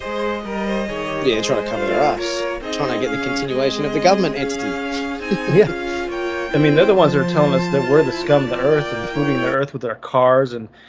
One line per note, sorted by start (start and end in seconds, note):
0.00 0.44 G#3
0.00 0.44 G#4
0.00 0.42 C5
0.00 1.73 D#5
0.44 0.88 G3
0.44 0.86 A#4
0.44 0.66 A#4
0.66 0.87 C5
0.86 1.32 D#3
0.86 1.06 G#4
0.86 1.30 C#5
1.06 1.28 G4
1.30 1.74 G#3
1.30 1.74 G#4
1.30 2.16 C5
1.74 2.17 A3
1.74 2.61 F4
1.74 2.17 F5
2.16 2.60 A#3
2.16 2.60 A#4
2.16 2.61 C#5
2.60 3.04 C4
2.60 3.04 D#4
2.60 6.08 G#4
2.60 3.03 D#5
3.03 3.48 C#4
3.03 3.47 F5
3.48 4.37 G#3
3.48 4.35 C4
3.48 4.35 D#5
4.35 5.19 C#4
4.35 5.21 F5
5.19 5.63 C4
5.19 5.63 D#4
5.19 5.64 G#5
5.65 6.07 C#4
5.65 6.50 F4
5.65 6.09 F5
6.07 6.51 A#3
6.07 6.51 C#5
6.07 6.96 G5
6.50 6.96 C4
6.50 6.94 E4
6.50 8.26 C5
6.96 7.82 F3
6.96 9.12 F4
6.96 8.70 A5
7.82 8.03 F4
8.03 8.25 E4
8.26 8.48 D4
8.26 9.13 D5
8.50 8.69 C4
8.69 9.34 A#3
8.69 9.54 G5
9.12 9.54 E4
9.12 9.54 C#5
9.37 9.54 A3